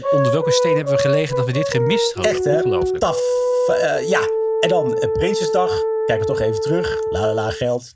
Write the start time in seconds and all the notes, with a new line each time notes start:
0.02 C#5
0.39 B4
0.83 C#5
1.29 B4
1.51 C#5
1.71 A#4
2.16 F#4
3.04 B4
3.91 A4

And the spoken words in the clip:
Onder welke steen hebben we gelegen dat we dit gemist hadden? Echt, hè? Ongelooflijk. Taf. Uh, ja, en dan Prinsjesdag. Kijken we toch even terug. La la la geld.